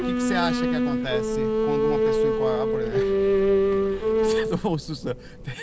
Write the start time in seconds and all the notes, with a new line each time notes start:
0.00 B3
1.09 A3
2.91 G3
4.01 A3